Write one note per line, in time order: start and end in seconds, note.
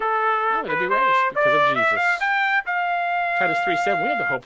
0.00 0.66 A4
0.68 0.89 B4
0.89 1.33 C5
1.35 1.75 D5
1.75 1.96 E5
1.96 2.18 F5
2.20 2.64 G5
2.66 4.41 F5